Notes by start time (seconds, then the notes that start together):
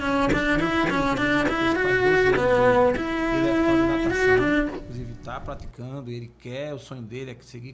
0.00 C#4
0.33 D4
0.59 E4
0.89 C#4
1.17 D4
1.48 E4
1.75 F#4
2.36 B3
2.96 E4
4.10 F#4
4.38 D4